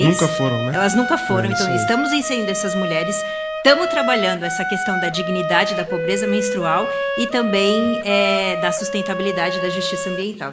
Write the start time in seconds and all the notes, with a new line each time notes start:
0.00 D#5
0.72 F#5
1.49 F5
2.20 D#5
3.64 E5
4.40 F#5
5.12 D#5
5.86 B4
6.59 C#5
7.30 D#5
8.07 E5
8.41 D#5
8.78 C#5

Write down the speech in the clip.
Elas nunca foram, né? Elas nunca foram, é, então estamos inserindo essas mulheres, estamos trabalhando essa questão da dignidade, da pobreza menstrual e também é, da sustentabilidade da justiça ambiental.